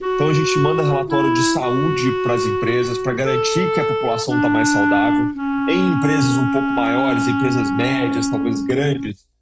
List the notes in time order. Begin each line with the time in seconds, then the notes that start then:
0.00 F#4
1.08 E4
1.59 F#4
3.23 A4
4.27 D4
5.34 C#4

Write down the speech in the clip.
Então a gente manda relatório de saúde para as empresas para garantir que a população está mais saudável. Em empresas um pouco maiores, empresas médias, talvez grandes,